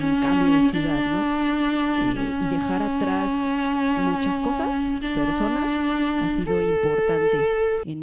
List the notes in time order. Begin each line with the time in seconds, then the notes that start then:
0.00 C#4
0.73 D4
2.15 C#4
5.01 D4
6.46 A4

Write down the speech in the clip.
un cambio de ciudad, ¿no? Eh, y dejar atrás muchas cosas, personas, ha sido importante en